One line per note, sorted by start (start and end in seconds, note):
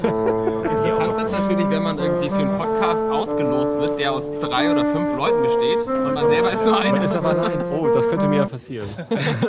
0.01 0.65 A2
0.65 1.30 A3
1.30 1.95 G3
1.98 2.29 F3
2.29 2.61 G3
2.61 3.25 A3
3.25 4.55 D3
4.55 5.20 D4
5.24 5.85 A#3
5.85 6.18 C4
6.18 6.51 A#3
6.52 6.81 A3
6.81 7.14 G3
7.19 7.81 F3
7.81 8.14 A#3
8.15 8.48 G3